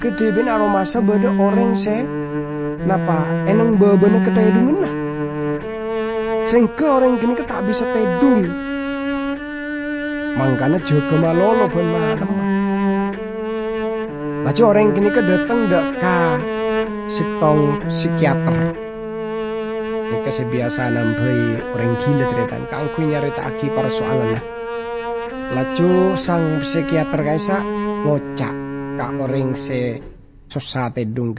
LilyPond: \new Staff \with { instrumentName = "cello" } { \time 4/4 \tempo 4 = 64 d'4 g4 d4 e4 | fis4 d4 a4 ais4 | b4 cis'4 d'4. cis'8 | b8 a8 g4 a4 d4 |
d'8 cis'8 b8 a8 gis4 e4 | a2 d'4 b4 | ais4 a4 ais4 c'4 | cis'4 gis4 cis2 | }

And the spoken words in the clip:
ke tebin aromasa beda orang se napa eneng bebene ketedungen nah. Sengke orang kini tak bisa tedung. Mangkana jaga malolo ban malam mah. Laju orang kini ke datang dak ka sitong psikiater. Ini biasa nambai orang gila teritan. Kangku nyarita aki soalan nah. Laju sang psikiater kaisa ngocak ka orang se susah tedung